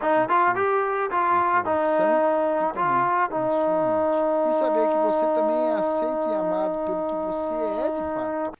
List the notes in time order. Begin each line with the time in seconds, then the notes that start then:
0.01 D#4
0.29 F4
0.55 G4
1.10 F4
1.64 D#4
2.75 F4
3.30 D#4